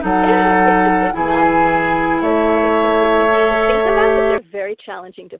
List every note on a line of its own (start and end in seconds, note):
0.00 1.12 F#3
0.00 1.09 D#4
0.00 1.13 A4
0.00 1.12 F#5
1.12 2.21 E3
1.12 3.29 E4
1.12 2.21 G#4
1.12 2.21 G#5
2.21 4.38 A3
2.21 4.38 C#5
2.21 4.38 E5
3.29 3.83 A4
3.85 4.38 G4